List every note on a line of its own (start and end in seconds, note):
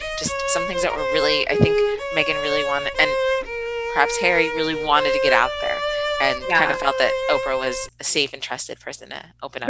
0.00 0.24 D#5
0.26 0.72 C#5
0.72 0.85 C5
0.89 0.96 A#4
0.96 1.45 C5
1.49 1.98 G#4
1.98 2.94 C#5
2.94 3.43 C5
3.45 4.92 A#4
4.93 5.41 C5
5.41 6.39 D5
6.40 7.88 C5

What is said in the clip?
just some things that were really, I think Meghan really wanted, and perhaps Harry really wanted to get out there and kind of felt that Oprah was a safe and trusted person to open up